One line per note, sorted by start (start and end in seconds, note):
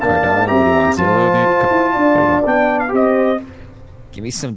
0.00 0.49 A#3
0.00 0.46 D4
0.00 0.48 F5
0.00 0.47 A5
0.46 0.98 C4
0.46 0.95 G4
0.46 0.97 E5
0.46 0.95 A#5
0.96 1.44 F3
0.96 2.42 F4
0.96 1.93 C5
0.96 2.43 A5
1.44 1.68 F4
1.70 1.95 E4
1.93 2.44 D4
1.93 2.90 D5
2.45 2.92 B3
2.45 2.88 D4
2.45 2.79 G5
2.79 2.91 F5
2.88 3.41 C4
2.88 3.37 G4
2.88 3.42 C5
2.95 3.43 D#5